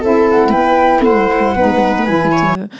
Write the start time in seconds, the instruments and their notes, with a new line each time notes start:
0.00 tuba C4, saxophone E4, viola A4, flute E5
0.30 flute F#5
0.49 tuba B3, viola B4, flute G5
0.99 tuba A3, viola C5, flute F#5
1.55 tuba B3, saxophone D#4, viola B4
2.05 tuba E3, saxophone E4, flute G#5
2.31 viola C#5